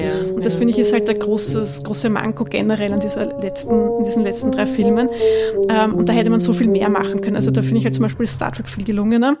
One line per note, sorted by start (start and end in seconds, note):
0.00 0.70 F#3
0.70 1.44 G#3
1.47 2.90 C#3
2.90 3.64 C#4
3.66 4.40 A#3
4.41 4.78 C4
4.80 5.18 A#3
5.18 5.53 A3
5.53 5.90 G3
5.91 6.65 F3
6.65 7.37 G3
7.37 8.11 C3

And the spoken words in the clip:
Hin und, und das ja. finde ich ist halt der große, große Manko generell an dieser letzten, an diesen letzten drei Filmen. Ähm, und da hätte man so viel mehr machen können. Also da finde ich halt zum Beispiel Star Trek viel gelungener.